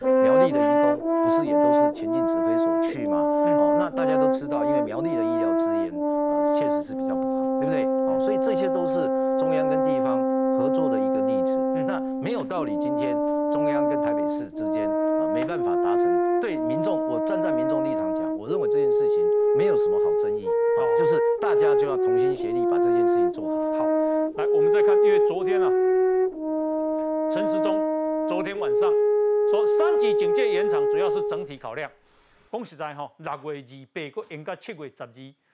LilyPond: \new Staff \with { instrumentName = "horn" } { \time 4/4 \tempo 4 = 61 c'8 d'8 e'8 d'8 e'4 d'4 | c'8 d'8 e'4 d'4 c'4~ | c'1~ | c'8. d'2 dis'4 f'16~ |
f'8. dis'2 gis'4~ gis'16~ | gis'8. ais'4 gis'8 fis'8 f'4 dis'16~ | dis'8. gis'4 fis'4 dis'4~ dis'16~ | dis'4 gis'2. | }